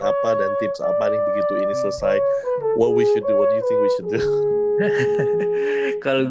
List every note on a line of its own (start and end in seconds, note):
0.00 0.80 C#5
0.81 2.00 D5
2.00 2.41 C#5
2.43 2.61 B4
2.61 2.81 A4
2.82 3.21 G#4
3.21 3.61 C#5
3.61 4.01 B4
4.02 6.03 G#4